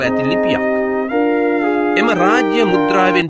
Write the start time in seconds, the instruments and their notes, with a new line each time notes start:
0.00 tuba C4, trombone D#4, horn G#4, trumpet D#5
0.54 horn G4
1.08 tuba D4, horn F4, trombone A#4, trumpet F5
1.63 trombone G#4
2.14 tuba D#4, trombone G4, horn A#4, trumpet G5
2.69 tuba D4, trombone F4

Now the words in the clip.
ඇති ලිපියක්. එම රාජ්‍ය මුද්‍රාවෙන්